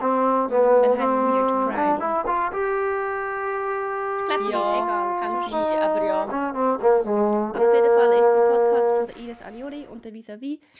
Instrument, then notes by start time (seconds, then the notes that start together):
trombone
0.00 C4
0.50 B3
0.97 C4
1.75 D4
1.99 E4
2.26 F4
2.52 G4
4.52 F4
5.51 D#4
6.30 C#4
6.53 C4
6.81 A#3
7.04 G#3
7.57 A#3